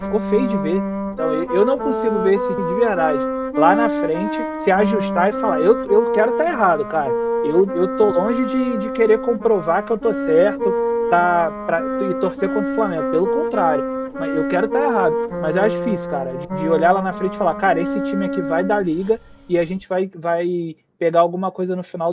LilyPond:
\new Staff \with { instrumentName = "bassoon" } { \time 4/4 \tempo 4 = 102 g2 c'8 b8 a4 | b4 c'4 d'4 dis'4 | g4 c'4 ais4 gis4 | ais4 c'2. |
gis4 cis'4 ais4 gis4 | c'4 cis'4 c'8 ais8 c'4 | cis'4 ais4 f2 | fis4 gis4 cis'2 | }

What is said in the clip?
Ficou feio de ver. Então eu, eu não consigo ver esse de verdade. Lá na frente, se ajustar e falar, eu, eu quero estar tá errado, cara. Eu, eu tô longe de, de querer comprovar que eu tô certo pra, pra, e torcer contra o Flamengo. Pelo contrário. Mas eu quero estar tá errado. Mas eu acho difícil, cara, de, de, olhar lá na frente e falar, cara, esse time aqui vai dar liga e a gente vai, vai pegar alguma coisa no final